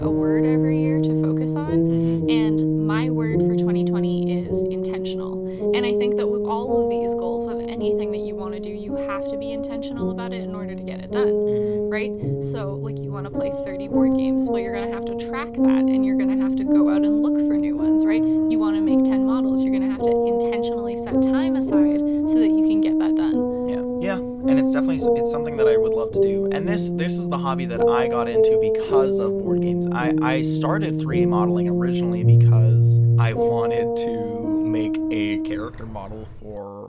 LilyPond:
\new Staff \with { instrumentName = "tuba" } { \time 4/4 \tempo 4 = 54 dis4. e8 dis4 f4 | fis4 gis4 ais4 gis4 | cis'4 fis4 gis4 cis4 | cis'8 c'8 ais4 c'4 d'4 |
dis'4 c'4 ais4 c'8 d'8 | dis'4 b4 c'8 ais8 a8 g8 | f4 ais8 a8 g8 f8 dis4 | f4 ais,4 ais4 dis'4 | }